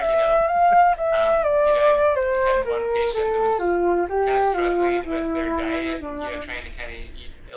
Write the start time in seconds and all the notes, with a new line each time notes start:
0.00 E5
0.47 F5
0.97 E5
1.43 D5
2.15 C5
2.64 A#4
3.13 A4
3.59 F4
4.09 G4
4.54 F4
5.05 E4
6.00 D4